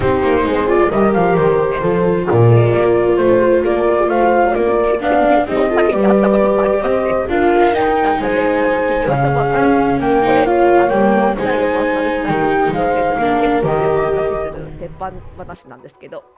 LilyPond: <<
  \new Staff \with { instrumentName = "flute" } { \time 4/4 \tempo 4 = 132 c''4. d''8 dis''8 f''8 c''4~ | c''4 d''2 c''4 | d''4 f''4 d''4 f''4 | dis''4 d''2 dis''4 |
f''4 g''4 gis''2 | f''2 g''4 f''4 | g''4 gis''2 g''4 | f''2 dis''2 | }
  \new Staff \with { instrumentName = "horn" } { \time 4/4 g'4 gis'4 ais'2 | a'4 ais'2 c''4 | ais'4 c''4 ais'4 d''4 | g'8 a'8 b'2 c''4 |
ais'2 c''2 | gis'2 ais'8 c''8 cis''4~ | cis''4 c''2 g'4 | c''4 ais'2. | }
  \new Staff \with { instrumentName = "viola" } { \time 4/4 dis'4. f'8 g'2 | f'1~ | f'2. d'4 | dis'8 f'8 g'2. |
f'4 dis'2. | cis'2~ cis'8 dis'8 f'4 | ais4 dis'2.~ | dis'4 d'4 g'2 | }
  \new Staff \with { instrumentName = "double bass" } { \time 4/4 c'8 ais8 gis4 g8 f8 dis4 | f4 ais,4 ais4 a4 | ais4 a4 ais4 b4 | c'4 g2 c'4 |
d'4 dis'4 gis2 | cis4 cis'4 ais2 | g4 gis2 dis4 | gis4 ais4 dis2 | }
>>